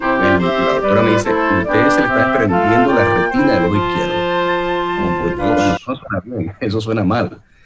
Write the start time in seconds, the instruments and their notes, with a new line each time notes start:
0.00 bassoon C3, clarinet E4, oboe G4, flute C5
0.20 clarinet F4, flute D5
0.38 bassoon C4, clarinet G4, oboe C5
0.45 flute E5
0.81 bassoon G3, oboe B4, flute D5
1.03 clarinet F4
1.24 bassoon A3, clarinet E4, oboe A4, flute C5
1.64 bassoon B3, clarinet D4, oboe G4, flute D5
2.07 bassoon C4, clarinet C4, flute E5
2.47 bassoon A3, clarinet F4, oboe A4, flute F5
2.87 bassoon A#3, oboe D5, flute G5
3.29 bassoon C4, clarinet E4, oboe C5
3.71 bassoon F3, clarinet F4, flute A5
5.37 bassoon D4, oboe B4, flute F5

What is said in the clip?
la doctora me dice, usted se le está desprendiendo la retina del ojo izquierdo. Oh, por Dios. eso suena bien, eso suena mal.